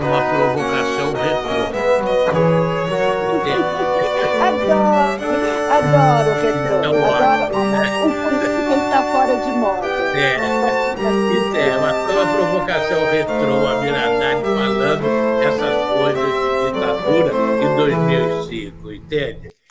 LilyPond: <<
  \new Staff \with { instrumentName = "violin" } { \time 4/4 \tempo 4 = 104 b'4 fis''4 dis''4 e''8 dis''8 | cis''2 d''2~ | d''8 e''8 fis''2. | g''4 ais''4 a''2~ |
a''4 g''4 a''4 ais''4 | a''2 g''4 f''4~ | f''4 e''4 c''4 d''4 | e''4 d''4 c''4 b'4 | }
  \new Staff \with { instrumentName = "horn" } { \time 4/4 fis'2. b'4~ | b'4 ais'4 b'2~ | b'8 cis''8 d''2.~ | d''1~ |
d''2 c''4 ais'4 | dis''4 d''4 ais'4 c''4 | ais'2 a'4. g'8~ | g'4 a'8 b'8 e'8 fis'8 gis'4 | }
  \new Staff \with { instrumentName = "trombone" } { \time 4/4 dis'4 cis'4 dis'8 cis'8 b4 | gis'4 fis'2. | g'4 a'2. | d'4 g'2 fis'4~ |
fis'4 g'4 fis'4 g'4~ | g'4 f'4 dis'2 | d'4 g'4 e'4 d'4 | c'4. b8 c'8 d'8 e'4 | }
  \new Staff \with { instrumentName = "double bass" } { \time 4/4 b4 ais4 b8 ais8 gis8 fis8 | e4 fis4 b4. a8 | g4 d'4 d4 d'8 c'8 | ais8 a8 g4 d'2~ |
d'4 b4 a4 g4 | c'4 d'4 dis'4 a4 | ais4 g4 a4 b4 | c'4 fis8 gis8 a4 e4 | }
>>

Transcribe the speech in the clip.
uma provocação retrô. adoro, adoro o retrô. Então, adoro. Ótimo, né? O política está fora de moda. É, isso é uma, uma provocação retrô, a Miradade falando essas coisas de ditadura em 2005, entende?